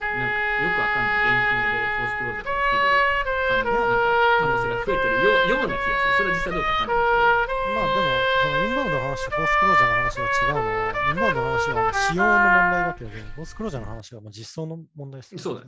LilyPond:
\new Staff \with { instrumentName = "oboe" } { \time 4/4 \tempo 4 = 148 gis'1~ | gis'2 cis''2 | c''4 ais'2. | c''2 cis''2 |
dis''4 ais'4. c''4.~ | c''2. d''4~ | d''4 cis''4 a'4 d''8 c''8 | ais'4 a'8 g'8 f'2 | }